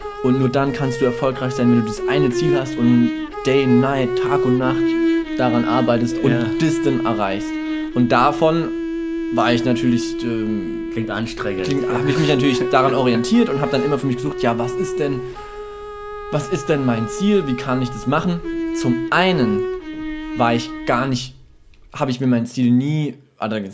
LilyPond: \new Staff \with { instrumentName = "viola" } { \time 4/4 \tempo 4 = 91 gis'4 ais'4 gis'4 fis'8 f'8 | dis'4 gis'4 fis'4 e'4 | dis'4 e'2 dis'4 | e'1~ |
e'4~ e'16 fis'2~ fis'8.~ | fis'16 gis'4 fis'2 gis'8.~ | gis'1 | e'4 fis'4 dis'2 | }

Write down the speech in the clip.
und nur dann kannst du erfolgreich sein, wenn du das eine Ziel hast und Day, Night, Tag und Nacht daran arbeitest und Ja. das dann erreichst. Und davon war ich natürlich ähm, Klingt anstrengend. habe ich mich natürlich daran orientiert und habe dann immer für mich gesucht, ja, was ist denn, was ist denn mein Ziel? Wie kann ich das machen? Zum einen war ich gar nicht, habe ich mir mein Ziel nie, also